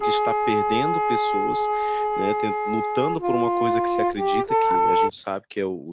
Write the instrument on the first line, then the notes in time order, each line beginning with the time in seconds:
saxophone
0.00 G#4
3.17 F4
4.13 G4
4.48 A4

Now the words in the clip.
que está perdendo pessoas, né, lutando por uma coisa que se acredita que a gente sabe que é o,